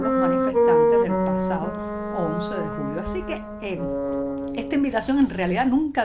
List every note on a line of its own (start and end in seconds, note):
0.00 0.53 C4
0.53 1.06 A#3
1.07 1.60 F#3
1.60 3.74 G#3
3.74 4.81 C#3